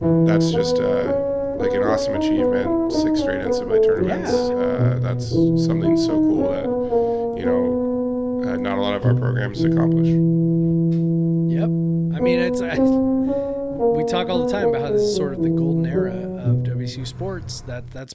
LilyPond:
\new Staff \with { instrumentName = "tuba" } { \time 4/4 \tempo 4 = 113 e4 b4 cis'4 b8 cis'8 | dis'8 b8 e'8 dis'8 cis'8 b8 a8 fis8 | b4 b,4 e4 e'8 dis'8 | cis'8 b8 ais4 b2~ |
b4 b,4 e2~ | e2. b4 | c'4 cis'4 ais4 b8 ais8 | gis8 fis8 e4 fis4 b,4 | }